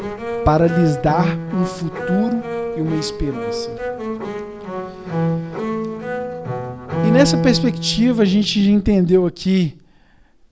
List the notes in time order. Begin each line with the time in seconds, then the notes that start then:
0.00 G#3
0.17 A#3
0.67 B3
1.08 E3
1.51 F#3
1.98 B3
2.42 A#3
2.88 G#3
3.32 A#3
3.77 B3
3.98 A3
4.23 G#3
4.64 F#3
5.10 E3
5.57 A3
6.01 B3
6.45 B2
6.91 E3